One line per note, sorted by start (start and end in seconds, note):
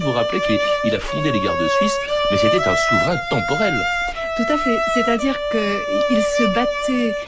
0.00 1.01 D5
1.06 2.07 C#5
2.07 2.58 D5
2.58 3.09 E5
3.10 4.14 F5
4.15 5.18 E5
5.18 7.25 D5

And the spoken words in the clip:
Vous rappelez qu'il a fondé les gardes suisses, mais c'était un souverain temporel. Tout à fait. C'est-à-dire qu'il se battait